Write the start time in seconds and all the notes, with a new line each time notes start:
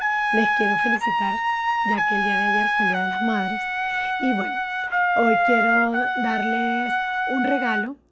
0.00 G#5
1.00 A#5
1.97 G#5
2.94 F#5
4.90 F5
5.92 F#5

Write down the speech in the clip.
les quiero felicitar ya que el día de ayer fue el Día de las Madres y bueno, hoy quiero darles un regalo